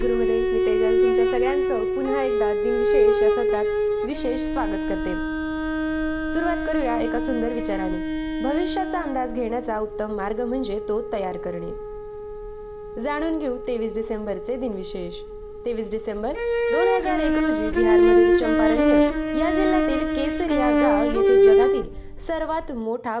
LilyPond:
\new Staff \with { instrumentName = "viola" } { \time 4/4 \tempo 4 = 88 fis'2. gis'4~ | gis'2 dis'2~ | dis'1~ | dis'2~ dis'16 gis'4.~ gis'16~ |
gis'1~ | gis'1 | ais'4 dis'4 f'4 dis'8 d'8 | dis'2 d'4 g'4 | }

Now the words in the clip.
गुरुमध्ये मी तेजल तुमच्या सगळ्यांचं पुन्हा एकदा दिनविशेष या सत्रात विशेष स्वागत करते. सुरुवात करूया एका सुंदर विचाराने. भविष्याचा अंदाज घेण्याचा उत्तम मार्ग म्हणजे तो तयार करणे. जाणून घेऊ तेवीस डिसेंबरचे दिनविशेष. तेवीस डिसेंबर दोन हजार एक रोजी बिहारमधील चंपारण्य या जिल्ह्यातील केसरिया गाव येथे जगातील सर्वात मोठा